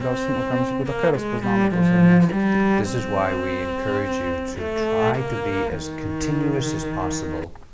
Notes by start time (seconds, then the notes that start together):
0.00 C4
0.86 A#3
1.15 G#3
1.42 G3
1.71 F3
2.32 G3
2.83 C4
4.58 A3
5.15 A#3
5.71 D#3